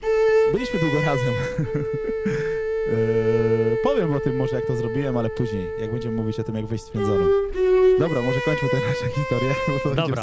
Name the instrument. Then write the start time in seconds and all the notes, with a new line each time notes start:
viola
0.02 A4
0.56 B4
1.62 A4
6.95 G4
7.53 F#4
8.05 B4
9.13 C5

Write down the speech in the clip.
byliśmy długo razem. Eee, powiem o tym może, jak to zrobiłem, ale później, jak będziemy mówić o tym, jak wyjść z frędzonu. Dobra, może kończmy tę naszą historię, bo to idzie w Dobra.